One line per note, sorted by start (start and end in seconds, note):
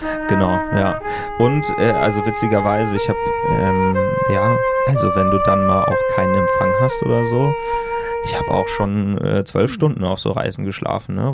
0.01 1.00 D#4
1.00 2.95 G#4
2.95 3.93 A#4
3.93 4.92 C5
4.94 5.90 D5
5.90 6.89 C5
6.89 8.86 A#4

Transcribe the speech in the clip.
Genau, ja. Und äh, also witzigerweise, ich habe, ähm, ja, also wenn du dann mal auch keinen Empfang hast oder so, ich habe auch schon äh, zwölf Stunden auf so Reisen geschlafen, ne?